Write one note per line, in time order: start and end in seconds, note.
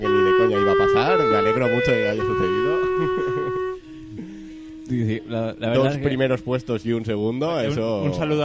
0.02 0.52 F#4
0.52 1.05 G4
1.05 1.58 A4
1.61 2.15 B4
2.16 3.77 F#4
3.77 8.17 D#4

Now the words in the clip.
que ni de coña iba a pasar. Me alegro mucho de que haya sucedido. Sí, sí, la, la verdad Dos es que- primeros puestos y un segundo, Un- eso... un saludo